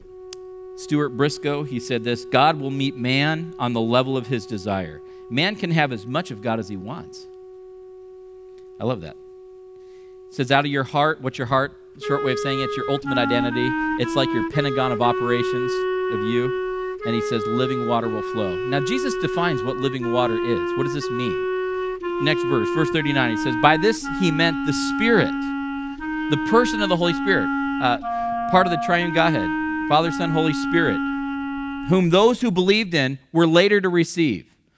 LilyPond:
\new Staff \with { instrumentName = "clarinet" } { \time 4/4 \tempo 4 = 60 fis'1~ | fis'1~ | fis'1 | gis'4 cis'8 dis'8 e'8 gis'8 fis'4~ |
fis'4 gis'4 fis'2 | f'4 fis'4 f'4 dis'4 | cis'2 dis'4 cis'4 | ais4 dis'4 cis'2 | }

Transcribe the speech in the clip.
Stuart Briscoe, he said this God will meet man on the level of his desire. Man can have as much of God as he wants. I love that. It says, out of your heart, what's your heart? Short way of saying it, it's your ultimate identity. It's like your pentagon of operations of you. And he says, living water will flow. Now, Jesus defines what living water is. What does this mean? Next verse, verse 39, he says, By this he meant the Spirit, the person of the Holy Spirit, uh, part of the triune Godhead, Father, Son, Holy Spirit, whom those who believed in were later to receive.